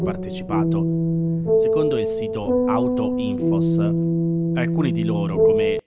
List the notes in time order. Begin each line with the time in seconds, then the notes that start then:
0.00 F#3
0.49 E3
1.45 A3
2.45 B3
3.38 E3
5.35 A3